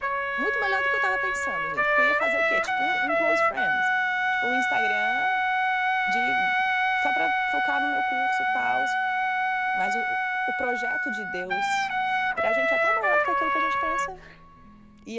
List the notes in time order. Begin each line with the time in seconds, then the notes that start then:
0.01 C#5
1.76 D5
2.19 E5
2.66 F#5
3.08 E5
3.55 F#5
11.49 G5
11.89 F#5
12.36 E5
13.02 D5
13.24 C#5